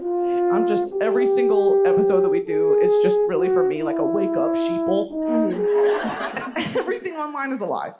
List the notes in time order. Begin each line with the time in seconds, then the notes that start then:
0.00 F4
0.91 G4
2.45 G#4
3.31 F#4
3.74 E4
5.10 D#4
5.55 G#4